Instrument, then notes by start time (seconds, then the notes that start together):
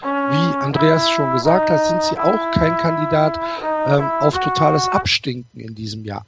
trombone
0.03 C#4
0.73 E4
1.45 D#4
2.16 E4
3.61 D#4
3.99 E4
4.33 F#4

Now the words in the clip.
wie Andreas schon gesagt hat, sind sie auch kein Kandidat ähm, auf totales Abstinken in diesem Jahr.